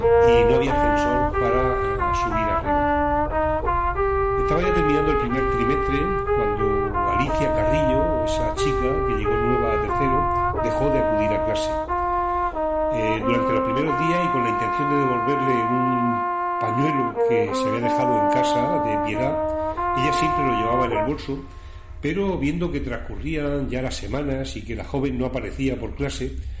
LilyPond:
\new Staff \with { instrumentName = "trombone" } { \time 4/4 \tempo 4 = 91 ais4 d'4 g'4 f'8 e'8 | d'4 dis'8 f'8 g'4 gis'4 | g'4. gis'8 g'8 f'8 dis'4~ | dis'4 g'4 gis'4 f'4 |
dis'2 f'4 dis'4 | c'4 f'2.~ | f'2 ais8 c'8 d'4~ | d'4 dis'4 f'4.~ f'16 dis'16 | }